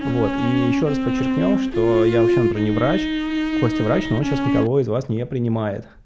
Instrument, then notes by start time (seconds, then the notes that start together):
viola
0.00 C#4
0.85 C4
1.73 F4
2.54 D#4
4.22 C#4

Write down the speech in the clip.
Вот. И еще раз подчеркнем, что я вообще, например, не врач, Костя врач, но он сейчас никого из вас не принимает.